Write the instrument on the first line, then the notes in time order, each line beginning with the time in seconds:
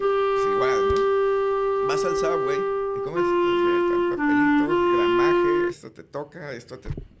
clarinet
0.00 G4
3.13 F4
4.17 D4
4.67 F4